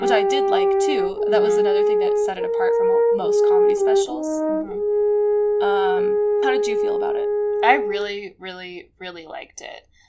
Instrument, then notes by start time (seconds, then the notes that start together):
horn
0.00 G4
1.16 G#4
2.37 A#4
3.21 G#4
3.76 G4
4.08 D#4
4.68 G#4